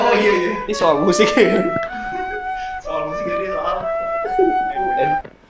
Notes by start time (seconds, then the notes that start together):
0.00 B4
0.70 C#5
0.93 D5
1.41 E5
1.87 F#5
2.83 D5
3.80 E5
4.25 F#5
4.74 G5